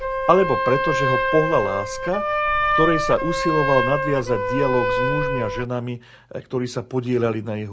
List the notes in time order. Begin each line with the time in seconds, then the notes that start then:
0.00 C5
2.12 D5
3.16 C5
4.25 B4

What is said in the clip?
alebo preto, že ho pohla láska, v ktorej sa usiloval nadviazať dialog s mužmi a ženami, ktorí sa podielali na jeho